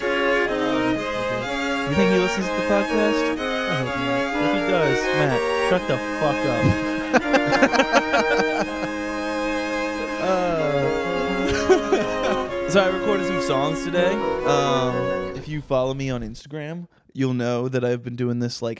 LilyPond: <<
  \new Staff \with { instrumentName = "violin" } { \time 4/4 \tempo 4 = 125 cis''4 dis''2 f''4 | g''4 gis''2 fis''4 | f''2 fis''8 gis''8 ais''4 | gis''2. f''4 |
g''2 gis''2~ | gis''2 f''2 | dis''2 cis''2~ | cis''4 ais'4 b'4 cis''4 | }
  \new Staff \with { instrumentName = "violin" } { \time 4/4 gis'4. ais'8 c''4 cis''4~ | cis''4 c''4 cis''4 dis''4 | cis''4 b'8 ais'4 c''8 cis''4 | c''2. ais'4~ |
ais'2 c''2~ | c''2 gis'2~ | gis'4. fis'8 f'2~ | f'4 fis'2. | }
  \new Staff \with { instrumentName = "cello" } { \time 4/4 f'4 dis'4 gis'2 | ais'4 dis'2 gis'4~ | gis'2 fis'4 g'4 | dis'2. f'4 |
dis'1~ | dis'2 cis'2~ | cis'4 c'4 cis'2~ | cis'2 b2 | }
  \new Staff \with { instrumentName = "bassoon" } { \time 4/4 cis'4 c'4 gis4 cis'4 | ais4 gis4 ais4 c'4 | cis'4 d'4 dis'4 ais4 | gis2. d'4 |
dis'4 dis4 gis2~ | gis2 cis8 dis8 f8 fis8 | gis4 gis,4 cis2~ | cis4 fis8 e8 dis8 b,8 fis,4 | }
>>